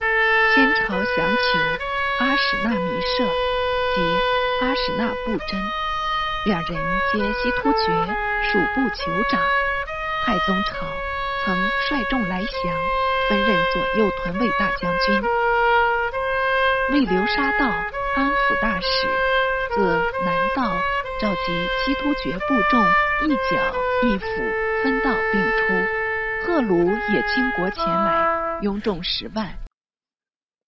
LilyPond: \new Staff \with { instrumentName = "oboe" } { \time 4/4 \tempo 4 = 67 a'4 b'4 cis''4 b'4~ | b'2 dis''4. cis''8 | b'8 a'8 gis'4 cis''4 dis''4 | cis''2 c''2 |
cis''8 c''8 ais'4 c''4 gis'4 | cis''4 c''4 ais'8 c''8 cis''8 c''8~ | c''4 d''4 c''8 b'8 a'4~ | a'2 gis'4 e'4 | }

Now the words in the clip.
先朝降求阿史那弥舍及阿史那布真，两人皆西突厥属部酋长。太宗朝曾率众来降，分任左右屯卫大将军，为流沙道安抚大使。自南道召集西突厥部众，一剿一抚，分道并出。贺鲁也倾国前来，拥众十万，